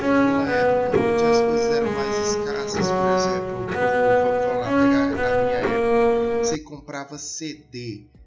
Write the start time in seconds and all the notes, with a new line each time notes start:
0.00 C#4
0.46 B3
0.95 A#3
1.84 G#3
2.80 F#3
3.74 B3
4.65 C#4
5.16 B3
5.65 A#3